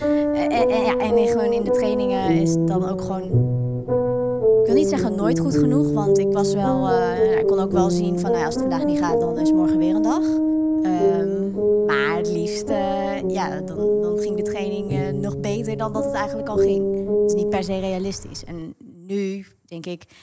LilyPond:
\new Staff \with { instrumentName = "tuba" } { \time 4/4 \tempo 4 = 109 d'4 b4 ais4 b4 | e4 fis4 b,4 b4 | a8 g8 fis8 e8 d4 g4 | c'8 ais8 a8 g8 f4 ais8 c'8 |
d'8 ais8 dis'2. | g4 gis2 cis'4 | fis4 gis2 cis4~ | cis4 cis'4 g4 gis4 | }